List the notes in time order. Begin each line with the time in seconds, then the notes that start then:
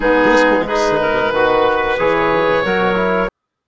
0.00 G#3 B3 D#4 G#4
0.66 D#4 G#4 B4
1.00 A#4
1.31 D#3 F#4 B4
1.98 E3 G#4 C#5
2.64 F#3 F#4 A#4
2.95 E4